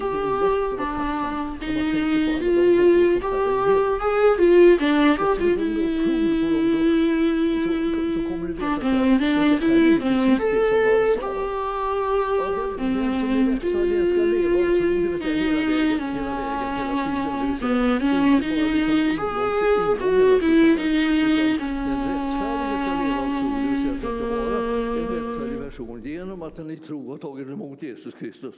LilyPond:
\new Staff \with { instrumentName = "viola" } { \time 4/4 \tempo 4 = 75 g'4 d'4 dis'4 f'4 | g'4 gis'8 f'8 d'8 g'16 f'16 e'4~ | e'2~ e'8. d'16 c'8 d'8 | e'8 c'8 a'4 g'2 |
c'4 f'2 dis'4 | cis'2 b8 cis'8 dis'4 | gis'4 fis'8 e'8 dis'4 cis'4~ | cis'2 ais2 | }